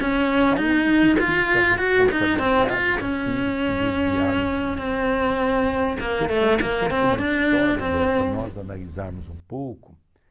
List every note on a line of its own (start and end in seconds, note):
0.00 0.56 C#4
0.56 1.16 D#4
1.19 1.78 F4
1.78 2.08 F#4
2.11 2.38 D#4
2.38 2.68 C4
2.69 2.99 F4
3.00 4.77 C#4
4.77 5.97 C4
6.00 6.29 A#3
6.29 6.59 A3
6.61 6.90 A#3
6.90 7.18 C4
7.18 7.78 D4
7.79 8.39 C4